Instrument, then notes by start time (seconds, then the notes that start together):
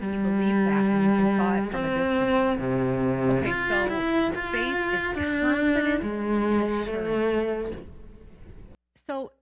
cello
0.00 G3
1.72 C4
2.58 C3
3.45 F4
3.88 E4
4.34 F4
5.14 D4
6.02 G#3
6.86 A3